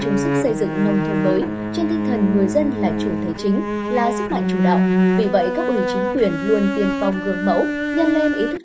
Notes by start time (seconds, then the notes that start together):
0.00 C#3
0.45 D#3
1.44 G#2
3.35 G#3
4.30 F#3
5.23 B3
6.19 C#4
7.13 D4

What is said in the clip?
chung sức xây dựng nông thôn mới trên tinh thần người dân là chủ thể chính, là sức mạnh chủ đạo. Vì vậy, cấp ủy chính quyền luôn tiên phong gương mẫu, nhân lên ý thức